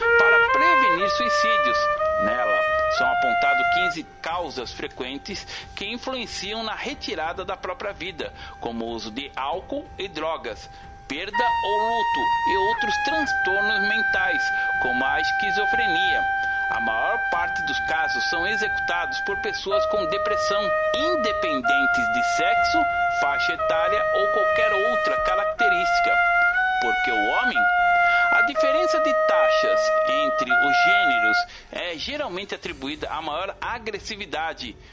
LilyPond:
\new Staff \with { instrumentName = "trumpet" } { \time 4/4 \tempo 4 = 61 ais'8 c''8 d''4 dis''4 f''4 | g''1~ | g''2.~ g''8 ais''8~ | ais''4 gis''8 g''2~ g''8~ |
g''1 | dis''2 f''2 | dis''2 f''4 fis''4 | f''4 dis''2 f''4 | }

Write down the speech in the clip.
para Prevenir Suicídios Nela são apontadas 15 causas frequentes que influenciam na retirada da própria vida, como o uso de álcool e drogas, perda ou luto e outros transtornos mentais, como a esquizofrenia. A maior parte dos casos são executados por pessoas com depressão, independentes de sexo, faixa etária ou qualquer outra característica. Porque o homem a diferença de taxas entre os gêneros é geralmente atribuída a maior agressividade,